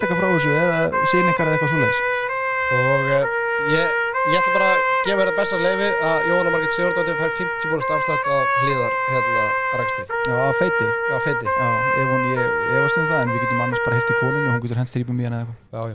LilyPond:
\new Staff \with { instrumentName = "trumpet" } { \time 4/4 \tempo 4 = 131 b'2 c''4 b'4~ | b'4 c''2 ais'4~ | ais'4 c''2 ais'4~ | ais'1~ |
ais'4 c''4 cis''4 c''4~ | c''2 ais'2~ | ais'4 c''2 ais'4~ | ais'4 c''4 ais'2 | }